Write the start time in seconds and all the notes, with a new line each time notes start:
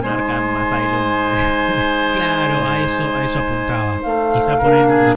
0.00 G#3 D#4 C5 G#5
4.02 A3 F5
4.57 A#3 D4 A#4
4.88 G#4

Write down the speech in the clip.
un Arkham Asylum de, Claro, a eso, a eso apuntaba. Quizá por ahí no, no